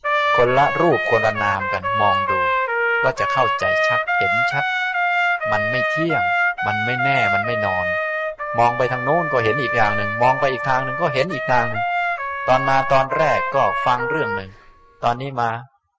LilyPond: \new Staff \with { instrumentName = "trumpet" } { \time 4/4 \tempo 4 = 133 d''4 cis''4 dis''4 cis''8 c''8 | cis''4 c''4 ais'4 cis''4 | dis''4 f''4 fis''4 f''4 | dis''4. f''4 fis''4 f''8~ |
f''8 dis''2 d''4.~ | d''1~ | d''4 dis''4 f''4 cis''4~ | cis''4 c''4 cis''4 ais'4 | }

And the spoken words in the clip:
คนละรูปคนละนามกันมองดูก็จะเข้าใจชัดเห็นชัดมันไม่เที่ยงมันไม่แน่มันไม่นอนมองไปทางโน้นก็เห็นอีกอย่างหนึ่ง มองไปอีกทางหนึ่งก็เห็นอีกทางหนึ่งตอนมาตอนแรกก็ฟังเรื่องหนึ่งตอนนี้มา